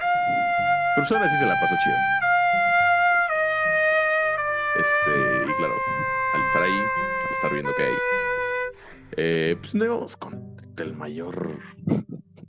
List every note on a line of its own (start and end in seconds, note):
0.00 1.09 F5
1.13 2.21 G5
2.21 3.28 F5
3.28 4.37 D#5
4.37 5.46 D5
5.47 7.63 C5
7.63 8.72 B4